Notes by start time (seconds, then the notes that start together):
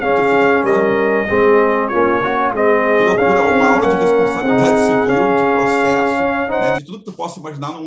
0.00 C#4 G#4 F5
0.63 G3 A#4 D#5
1.28 G#3 C4 G#4
1.88 A#3 C#4 F4 C#5
2.22 C#4 F#4
2.52 G#3 C4 G#4 D#5
3.17 C#4 F5
3.50 C4
3.82 A#3 A#4 F#5
4.42 C4 G#4
4.48 D#4
5.07 C#4 F5
6.16 C#5
6.48 D#4 C5 F#5